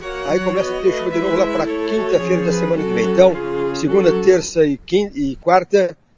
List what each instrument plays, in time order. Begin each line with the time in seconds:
0.00 cello A#3, viola F#4, violin C#5 F#5
0.29 cello F#3
0.56 cello B3, violin D#5
0.82 cello A3, violin B4
1.10 cello G#3, viola E4, violin E5
1.64 cello A3, violin A4 C#5
1.93 viola F#4
2.17 cello F3, viola C#4, violin G#4
2.49 violin B4
2.74 cello F#3, violin F#4 A4
3.31 cello C#3, violin F4 G#4
3.86 cello F#3, violin F#4 A4